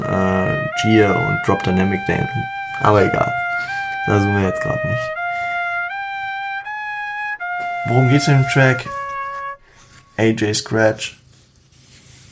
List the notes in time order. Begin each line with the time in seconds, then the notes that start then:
0.00 D#5
0.71 F5
1.46 G5
2.96 F5
3.67 G5
4.42 D#5
5.15 F5
5.89 G5
6.64 G#5
7.39 F5
8.84 C#5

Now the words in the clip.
äh, Gia und Drop Dynamic denken. Aber egal. Da sind wir jetzt gerade nicht. Worum geht's in dem Track? AJ Scratch.